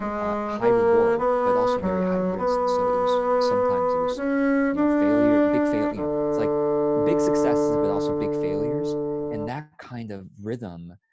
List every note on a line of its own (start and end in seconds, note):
0.00 0.59 G#3
0.60 1.18 A#3
1.18 1.78 B3
1.81 2.37 F#3
2.37 4.15 B3
4.16 4.75 C#4
4.75 5.94 D4
5.95 9.49 D3